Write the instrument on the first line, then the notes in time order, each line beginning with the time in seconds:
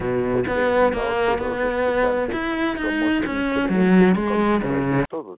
cello
0.00 B2
0.47 B3
0.92 A#3
1.38 B3
2.31 E4
2.76 D#4
3.25 C#4
3.69 F#3
4.15 G#3
4.62 C#3